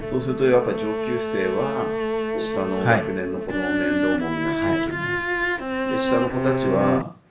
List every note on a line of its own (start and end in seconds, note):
0.00 3.49 A3
3.50 4.20 D4
4.20 4.89 E4
4.90 5.59 F4
5.59 6.29 C4
6.31 7.01 C3